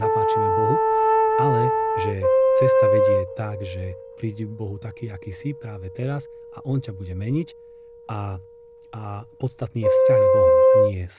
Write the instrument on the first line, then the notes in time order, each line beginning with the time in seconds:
horn
0.00 A4
2.21 C5
3.27 A#4
9.82 C5